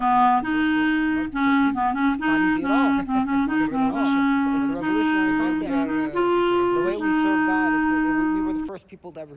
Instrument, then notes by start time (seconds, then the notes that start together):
clarinet
0.00 B3
0.42 D#4
1.32 C#4
1.74 B3
1.93 C#4
2.19 D#4
2.60 C#4
3.04 C4
3.25 C#4
3.46 D#4
3.69 C4
3.91 C#4
4.78 D#4
5.65 C#4
5.85 D#4
6.13 F4
6.96 D#4